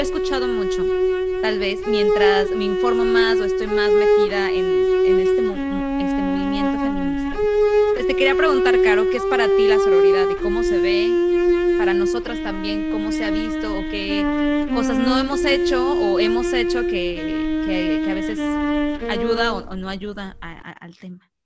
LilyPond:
\new Staff \with { instrumentName = "viola" } { \time 4/4 \tempo 4 = 98 fis'2. gis'4 | fis'2 gis'4 fis'4~ | fis'4 cis'2. | gis'4 fis'2 g'4~ |
g'4 f'2. | dis'2. d'4 | c'4 f'2. | dis'2 d'4 ais4 | }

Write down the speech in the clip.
he escuchado mucho, tal vez, mientras me informo más o estoy más metida en, en este, este movimiento feminista. Entonces, te quería preguntar, Caro, ¿qué es para ti la sororidad y cómo se ve? Para nosotras también, ¿cómo se ha visto o qué cosas no hemos hecho o hemos hecho que, que, que a veces ayuda o, no ayuda al tema.